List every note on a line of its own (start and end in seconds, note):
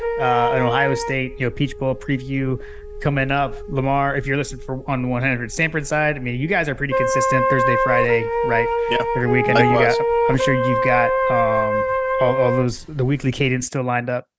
0.00 1.14 A#4
1.14 6.90 G#4
6.90 8.06 C5
8.07 9.22 A#4
9.24 9.77 G#4
9.77 10.35 A#4
10.37 12.68 C5